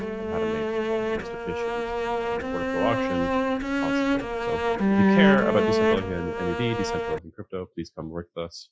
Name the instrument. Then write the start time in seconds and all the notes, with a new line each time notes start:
cello
0.00 A3
1.20 A#3
2.40 C4
3.61 C#4
4.19 A#3
4.79 G3
5.38 A3
5.98 A#3